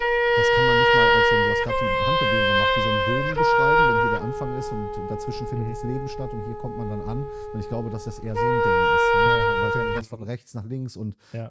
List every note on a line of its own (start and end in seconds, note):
0.00 1.66 A#4
1.68 3.35 C5
3.36 4.19 A#4
4.19 8.34 G#4
8.34 10.01 A#4